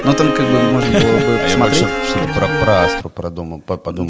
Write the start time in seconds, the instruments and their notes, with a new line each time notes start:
0.00 cello C4, viola D#4, violin G#4 D#5
0.74 cello C#4, viola C#4, violin F5
1.90 cello C4
2.25 cello A#3, violin A#4 G5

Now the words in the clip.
Ну, там как бы можно было бы А я посмотреть. больше что-то про, про Астру продумал, по- подумал.